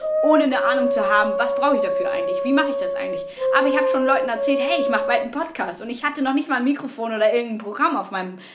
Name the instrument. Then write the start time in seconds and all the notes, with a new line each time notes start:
horn
0.00 D#5
0.49 C#5
3.37 C5
4.33 C#5